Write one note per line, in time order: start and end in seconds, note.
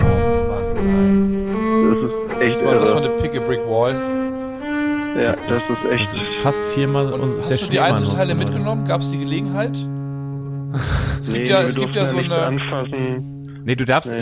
0.00 0.77 A#3
0.78 1.53 G3
1.53 2.30 A3
2.31 3.85 A#3
3.85 4.60 C4
4.60 5.37 D4
5.39 6.16 D#4
6.16 7.69 G#3
7.69 13.84 C#3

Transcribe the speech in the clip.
Oh Mann, nein. Das ist echt Das war, das war irre. eine Pick a Brick Wall. Ja, das, ist echt. Das ist fast viermal Und hast du die Schneemann Einzelteile mitgenommen? Gab es die Gelegenheit? Es gibt nee, ja, es gibt ja so eine. anfassen. Nee, du darfst, Nee.